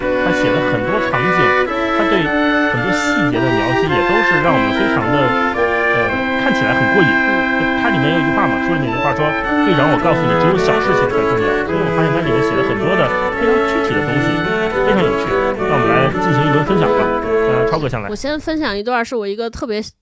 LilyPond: <<
  \new Staff \with { instrumentName = "oboe" } { \time 4/4 \tempo 4 = 108 b'4. cis''8 d''4 e''4 | fis''4 f''4 ais''4 a''4 | g''4 f''4 g''2~ | g''1 |
a''8 g''8 fis''4 e''4 d''4 | cis''4 b'4 cis''4 d''4 | e''4 fis''2 cis''4 | d''4 a'4 b'4 cis''4 | }
  \new Staff \with { instrumentName = "trumpet" } { \time 4/4 fis'2 b'4 a'4~ | a'2 g'4 c''4~ | c''8 ais'8 a'4 d''4 c''4~ | c''1 |
a'2~ a'8 gis'8 fis'4 | e'8 fis'8 gis'4 a'2~ | a'2. e'4 | fis'8 g'8 a'4 e'2 | }
  \new Staff \with { instrumentName = "cello" } { \time 4/4 d'4. e'8 fis'4 e'4 | d'2 g'4 f'4 | e'4 f'2 e'4~ | e'1~ |
e'4 d'8 cis'8 b4 a8 b8 | cis'8 d'8 e'2 a8 b8 | cis'4 d'4 a8 b8 cis'8 b8 | a4 d'4 b4 a4 | }
  \new Staff \with { instrumentName = "tuba" } { \time 4/4 b2. cis'4 | d'2 e'4 f'4 | c'4 d'8 c'8 ais4 c'4~ | c'1 |
cis'4 d'4 e4 fis8 gis8 | a4 e4 a8 g8 fis4 | a4 d8 e8 fis8 g8 a8 g8 | fis8 e8 fis4 gis4 a4 | }
>>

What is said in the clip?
他写的很多场景，他对很多细节的描写也都是让我们非常的呃看起来很过瘾。嗯，就它里面有一句话嘛，书里面有一句话说：“队长，我告诉你，只有小事情才重要。”所以我发现它里面写的很多的非常具体的东西，非常有趣。那我们来进行一轮分享吧。先超哥先来我。先分享一段是我一个特别